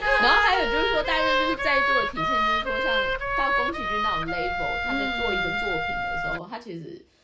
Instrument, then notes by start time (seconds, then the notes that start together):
oboe
0.01 G#4
0.52 A#4
1.04 C5
1.57 C#5
2.16 D#5
2.65 C5
3.20 C#5
3.72 D#5
4.27 F5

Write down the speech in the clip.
然后还有就是说，大家就是再度的体现，就是说，像到宫崎骏那种 level，他在做一个作品的时候，他其实